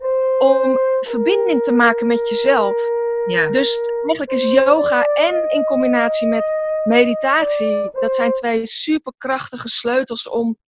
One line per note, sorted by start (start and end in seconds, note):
0.00 1.05 C5
1.06 4.22 A#4
4.27 4.75 C5
4.75 5.26 D5
5.26 7.37 D#5
7.38 7.91 D5
7.94 8.43 C5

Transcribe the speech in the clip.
om verbinding te maken met jezelf. Ja. Dus eigenlijk is yoga en in combinatie met meditatie, dat zijn twee superkrachtige sleutels om